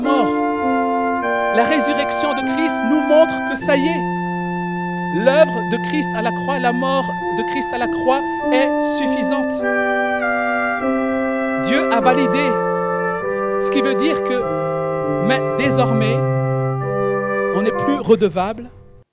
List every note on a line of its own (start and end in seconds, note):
0.00 0.60 D4
0.00 2.42 F4
0.00 1.20 A4
0.00 1.22 F5
0.61 1.20 C4
1.20 2.40 A#3
1.20 2.42 D5
1.20 3.60 G5
2.40 3.60 C4
2.40 3.59 E4
2.40 8.39 C5
3.59 7.20 F3
3.59 9.59 F4
3.59 9.60 A5
7.20 7.80 F4
7.81 8.41 E4
8.39 8.99 D4
8.39 10.79 D5
8.99 9.58 C4
9.58 10.78 B3
9.58 11.98 G4
9.58 10.21 G5
10.21 10.81 F5
10.81 12.00 C4
10.81 13.19 C5
10.81 12.01 E5
12.00 13.20 F3
12.00 13.21 A4
12.00 14.40 D5
13.19 14.41 G3
13.19 17.71 G4
13.19 14.38 B4
14.38 15.00 D#3
14.38 16.79 C5
14.38 16.79 E5
15.00 15.60 D3
15.63 16.82 C3
16.79 18.02 G3
16.79 18.02 B4
16.79 17.99 D5
17.73 18.03 F4